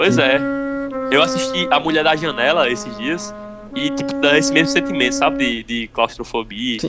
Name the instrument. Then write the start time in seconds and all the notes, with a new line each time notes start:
bassoon
0.02 C#4
0.90 C4
1.85 G#3
3.70 C#4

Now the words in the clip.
Pois é. Eu assisti A Mulher da Janela esses dias. E, tipo, dá esse mesmo sentimento, sabe? De, de claustrofobia e Sim.